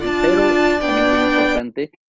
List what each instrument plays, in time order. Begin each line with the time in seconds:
0.00 cello D4, viola F4, violin D5 A5
0.80 cello B3, viola D4, violin G5